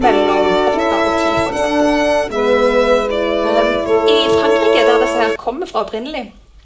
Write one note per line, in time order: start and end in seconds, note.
0.00 0.76 D4
0.00 0.73 F#4
0.00 2.31 A4
0.00 0.78 D5
0.73 1.53 C#4
0.73 1.50 E4
0.73 1.51 E5
1.51 2.29 D4
1.51 2.28 F#5
2.29 3.82 G#3
2.29 3.07 B3
2.29 3.85 B4
2.29 3.08 E5
3.08 5.36 E4
3.08 3.85 D5
3.85 5.36 A3
3.85 5.36 A4
3.85 5.36 C#5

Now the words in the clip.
mellom 8 og 10 f.eks. Um, I Frankrike, der disse her kommer fra opprinnelig,